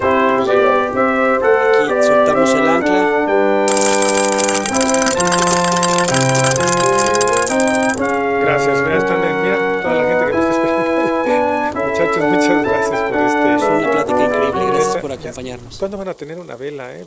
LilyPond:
<<
  \new Staff \with { instrumentName = "trumpet" } { \time 4/4 \tempo 4 = 128 c''4 d''4 e''4 fis''4 | d''4 e''4 fis''4 g''4~ | g''2. a''4~ | a''4 g''4 gis''2 |
g''4 f''2 fis''4~ | fis''2 gis''2~ | gis''4 e''4 fis''4 a''8 g''8 | fis''4 e''4 d''4 cis''4 | }
  \new Staff \with { instrumentName = "horn" } { \time 4/4 g'2 c''2 | d''4 c''8 b'8 a'4 b'4~ | b'2 c''2~ | c''1~ |
c''4 gis'2 ais'4~ | ais'4 b'2.~ | b'4 a'2.~ | a'4 b'8 cis''8 fis'8 gis'8 ais'4 | }
  \new Staff \with { instrumentName = "trombone" } { \time 4/4 e'4 g'2 a'4 | g'2 d'2~ | d'2 e'4 f'4~ | f'4 e'4 f'2 |
dis'4 cis'2.~ | cis'4 dis'4 e'2 | d'4 e'4 d'4 e'4 | d'4. cis'8 d'8 e'8 fis'4 | }
  \new Staff \with { instrumentName = "tuba" } { \time 4/4 c'4 b4 c'4 a4 | b4 c'4 d'4 g4~ | g2 c'4 f4~ | f4 c4 f8 g8 gis8 ais8 |
c'4 cis'4 cis4 fis4~ | fis4 b4 e'2 | b4 cis'4 d'4 cis'4 | d'4 gis8 ais8 b4 fis4 | }
>>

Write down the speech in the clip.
hemos llegado. Aquí soltamos el ancla. Gracias, mira, están, en- mira toda la gente que me está esperando ahí. Muchachos, muchas gracias por este... Es una plática increíble. Gracias esta- por ya- acompañarnos. ¿Cuándo van a tener una vela, eh?